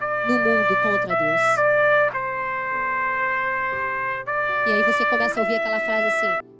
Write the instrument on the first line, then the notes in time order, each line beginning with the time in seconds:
trumpet
0.00 D5
1.09 E5
1.56 D5
2.13 C5
4.26 D5
5.36 E5